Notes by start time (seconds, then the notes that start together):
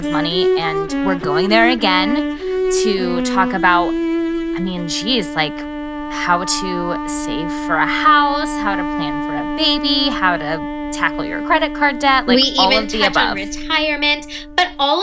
0.01 D4
0.31 F#4
0.61 G4
0.88 C#4
1.20 F#4
1.49 E4
1.79 D4
2.39 F#4
2.97 B3
3.55 E4
4.75 D4